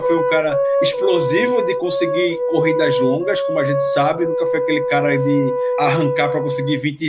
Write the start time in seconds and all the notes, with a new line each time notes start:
0.00 B4
0.47 C#5
0.92 B4
1.83 C#5
2.29 B4
3.20 C#5
4.12 B4